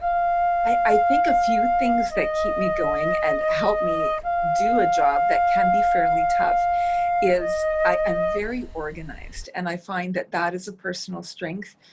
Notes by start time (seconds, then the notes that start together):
0.00 F5
2.10 D#5
4.22 F5
7.36 D#5